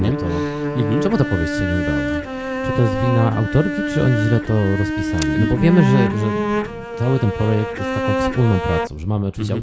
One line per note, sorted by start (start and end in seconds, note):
0.00 1.11 D3
1.12 2.23 D4
2.24 3.32 C4
3.32 4.43 D4
4.45 5.56 D#4
5.56 6.11 G3
6.11 6.65 G#3
6.65 7.76 A#3
7.77 8.33 C4
8.34 8.87 A#3